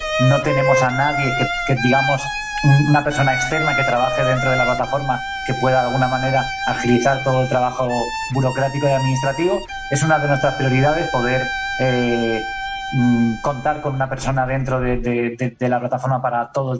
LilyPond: \new Staff \with { instrumentName = "violin" } { \time 4/4 \tempo 4 = 137 dis''4 c''4 f''2 | g''4 gis''2 fis''4 | f''4 dis''4 f''4 g''4~ | g''1~ |
g''2 a''4 ais''4~ | ais''2 g''2~ | g''1~ | g''1 | }